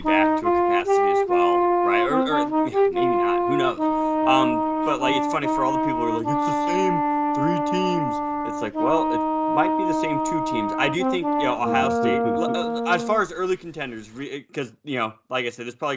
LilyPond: \new Staff \with { instrumentName = "saxophone" } { \time 4/4 \tempo 4 = 145 dis'4 f'4 g'4 f'4~ | f'4 c'8 d'8 dis'8 g'8 f'4~ | f'4 dis'2. | d'4 dis'2 d'4~ |
d'1~ | d'4 dis'2.~ | dis'2~ dis'8 c'8 d'4 | ais1 | }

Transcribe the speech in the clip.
back to a capacity as well, right? Or, or yeah, maybe not. Who knows? Um, but like it's funny for all the people who are like it's the same three teams. It's like well, it might be the same two teams. I do think you know Ohio State uh, as far as early contenders because you know like I said, this is probably